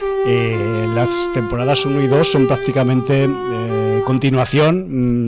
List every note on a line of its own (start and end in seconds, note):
0.00 0.51 G4
0.51 1.58 F4
1.58 3.17 G4
3.19 3.68 F#4
3.68 4.21 G4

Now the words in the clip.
eh, las temporadas 1 y 2 son prácticamente eh, continuación.